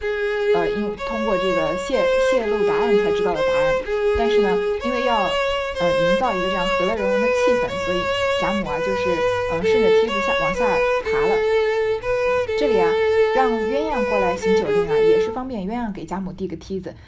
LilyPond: \new Staff \with { instrumentName = "violin" } { \time 4/4 \tempo 4 = 125 gis'2 cis''2 | c''4 gis'2 c''4 | gis'2 cis''2 | c''4 cis''4. b'4. |
cis''2 b'2 | a'4 cis''4 b'4 a'4~ | a'4 b'4 a'2~ | a'4 b'4 a'8 gis'8 a'4 | }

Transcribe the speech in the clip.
呃，因通过这个泄泄露答案才知道的答案。但是呢，因为要。呃，营造一个这样和乐融融的气氛，所以贾母啊，就是呃顺着梯子下往下爬了。这里啊，让鸳鸯过来行酒令啊，也是方便鸳鸯给贾母递个梯子。